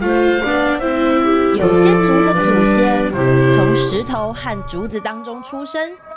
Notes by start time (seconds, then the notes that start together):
0.00 A3 F4 C5 F5
0.43 B3 D4 D5
0.79 C4 E4 C5 E5
1.23 G4
1.58 F3 F4 A4 D5
1.98 E4
2.33 G3 D4 B4
3.12 C3 E4 G4 C5